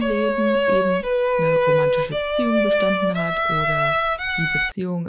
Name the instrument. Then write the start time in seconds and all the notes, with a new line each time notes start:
violin
0.00 C#5
1.02 B4
2.11 D5
3.14 E5
4.18 F#5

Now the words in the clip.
Leben eben eine romantische Beziehung bestanden hat oder die Beziehung